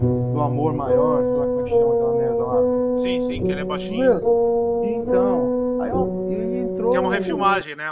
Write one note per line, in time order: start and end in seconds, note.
0.00 0.85 B2
0.86 1.69 B3
1.69 2.50 A#3
2.50 3.35 B3
3.41 4.21 F#3
4.21 5.06 A#3
5.06 5.91 B3
5.92 7.61 F#3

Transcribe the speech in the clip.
do Amor Maior, sei lá como é que chama aquela merda lá. Sim, sim, que ele é baixinho. Meu, e então, aí ó, e entrou. Que é uma refilmagem, né?